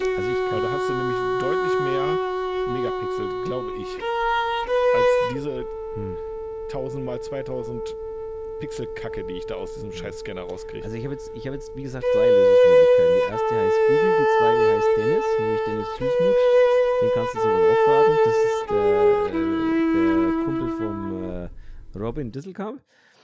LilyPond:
\new Staff \with { instrumentName = "violin" } { \time 4/4 \tempo 4 = 90 fis'1~ | fis'2 ais'4 b'4 | a'1~ | a'1~ |
a'2 b'2 | a'1 | b'2 a'2 | gis'4 e'2. | }